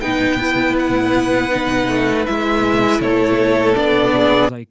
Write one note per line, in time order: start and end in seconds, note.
0.00 1.88 B3
0.00 0.38 D#4
0.00 3.02 B4
0.00 0.75 G5
0.39 1.50 E4
0.78 2.26 F#5
1.50 2.25 D#4
1.88 2.25 A3
2.26 2.99 G#3
2.26 3.75 E4
2.26 3.01 E5
2.99 3.74 A3
2.99 4.14 A4
2.99 3.75 C#5
3.75 4.49 B3
3.75 4.49 D4
3.75 4.49 D5
4.15 4.49 G#4